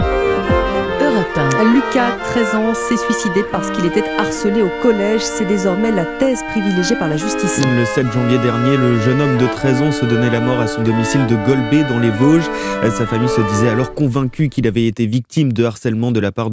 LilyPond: <<
  \new Staff \with { instrumentName = "oboe" } { \time 4/4 \tempo 4 = 138 c''2. d''4 | dis''4 f''4 d''2 | dis''4 g''4 f''2~ | f''2~ f''8 g''4.~ |
g''8 gis''2 e''4.~ | e''4. fis''16 g''16 fis''2~ | fis''4 a''8. g''16 fis''2~ | fis''4 e''4. d''4. | }
  \new Staff \with { instrumentName = "violin" } { \time 4/4 g'4 f'8 g'8 a'4 ais'4~ | ais'4 c''4 ais'2~ | ais'1~ | ais'1~ |
ais'8 gis'4 c''4 cis''4.~ | cis''2 a'2~ | a'1 | b'2 a'2 | }
  \new Staff \with { instrumentName = "cello" } { \time 4/4 dis'8 d'8 c'4 f'2 | g'4 f'2. | dis'2 d'2~ | d'2~ d'8 dis'4.~ |
dis'4. gis'2~ gis'8~ | gis'8 a'4 e'8 d'2~ | d'4 e'4 d'2~ | d'2 cis'4 fis'4 | }
  \new Staff \with { instrumentName = "bassoon" } { \time 4/4 c'8 ais8 a8 g8 f4 ais4 | a8 g8 a4 ais2 | g4 dis4 ais2~ | ais2~ ais8 dis'4 cis'8~ |
cis'8 c'4 gis4 cis'4.~ | cis'4 a4 d'4 d4~ | d4 cis'4 d'4. cis'8 | b8 a8 g4 a4 d4 | }
>>